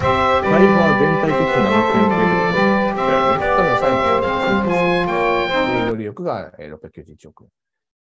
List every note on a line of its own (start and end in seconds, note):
0.00 0.42 C4
0.00 1.68 G4
0.00 0.43 C5
0.00 0.42 E5
0.42 1.28 G3
0.42 1.27 B4
0.42 1.26 D5
1.26 1.47 C4
1.26 2.51 C5
1.26 2.09 E5
1.47 1.67 B3
1.67 1.88 A3
1.67 2.53 A4
1.91 2.10 G3
2.09 2.53 F3
2.09 2.94 D5
2.51 2.95 G3
2.51 4.22 G4
2.51 2.93 B4
2.95 3.37 C4
2.95 3.38 C5
2.95 3.39 E5
3.38 3.80 B3
3.38 3.79 D5
3.38 3.81 D5
3.79 4.01 C4
3.79 5.06 C5
3.79 4.21 E5
4.01 4.21 A#3
4.21 4.42 G#3
4.21 4.64 C4
4.21 4.63 F5
4.45 4.65 G3
4.64 5.06 F3
4.64 5.49 F4
4.64 5.07 G#5
5.06 5.49 A#3
5.06 5.47 C#5
5.06 5.91 G5
5.47 5.91 C4
5.47 5.92 D#4
5.47 5.68 C5
5.72 5.92 A#4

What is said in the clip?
サイバー全体として7000億円ってこと？だよね。そろそろサイバー全体として7100億円。で、営業利益がえー691億円。